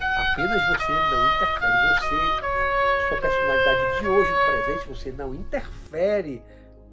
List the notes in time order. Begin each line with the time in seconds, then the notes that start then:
0.00 F#5
0.37 F5
0.79 D#5
1.60 F5
2.00 D#5
2.41 C#5
3.21 C5
4.02 C#5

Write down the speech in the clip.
Apenas você não interfere. Você, sua personalidade de hoje, do presente, você não interfere